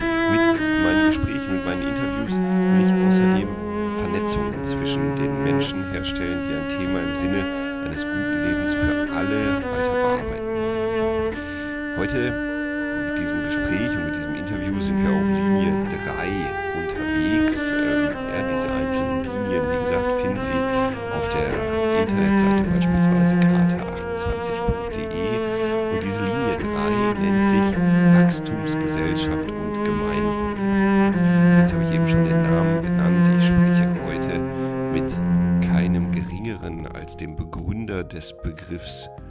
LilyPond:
\new Staff \with { instrumentName = "cello" } { \time 4/4 \tempo 4 = 53 e'8 dis'8 cis'4 fis4 gis4 | cis4 cis'2 d'4 | cis'8 b8 a4 d'2~ | d'4 g4 g'4 dis'8 d'8 |
c'4 b4 c'8 ais8 a8 g8 | f4 ais4 a4 ais8 gis8 | g8 f8 dis4 gis4 g8 f8 | e4 f4 c4 f,4 | }